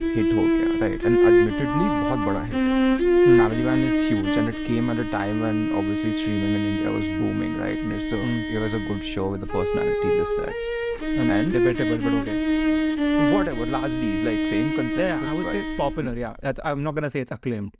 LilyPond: \new Staff \with { instrumentName = "viola" } { \time 4/4 \tempo 4 = 120 e'2 f'4 d'4~ | d'4 c'4 f'4 dis'4~ | dis'8 d'8 dis'2.~ | dis'1~ |
dis'2. gis'4~ | gis'4 ais'4 dis'4 f'8 dis'8 | cis'8 dis'4. d'4 dis'4~ | dis'1 | }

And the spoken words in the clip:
hit हो गया, right? And admittedly बहुत बड़ा hit है. Hmm. Family Man is huge, and it came at a time when obviously streaming in India was booming, right? And it's a Hmm. it was a good show with the personality, this that, I mean, And- debatable, but okay. whatever. Largely, is like saying Yeah, consensus. I would say it's popular. Yeah, that's, I'm not gonna say it's acclaimed.